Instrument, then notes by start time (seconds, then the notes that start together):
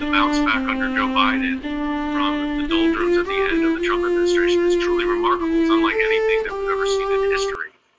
viola
0.00 D4
0.51 C4
1.63 D4
2.69 E4
2.98 F4
3.25 G4
3.50 E4
3.78 F4
5.40 E4
5.91 A4
6.49 G4